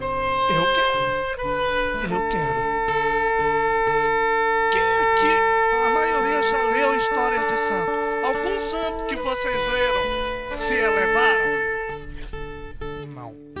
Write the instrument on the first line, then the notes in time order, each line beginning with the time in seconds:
oboe
0.00 C5
1.37 B4
2.10 A4
9.15 B4
10.59 A4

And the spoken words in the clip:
Eu quero. Eu quero. Quem aqui, a maioria já leu história de santo? Algum santo que vocês leram se elevaram? Não.